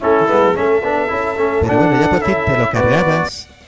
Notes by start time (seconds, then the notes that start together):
0.00 A3 C#4 E4 A4
0.28 G#3 B3
0.54 A3 C#4 A4 E5
0.82 B3 D4
1.07 C#4 E4
1.36 A3 C#4
1.66 D4 F#5
2.20 C#4 E4 E5
2.72 B3 F#4 B4 D5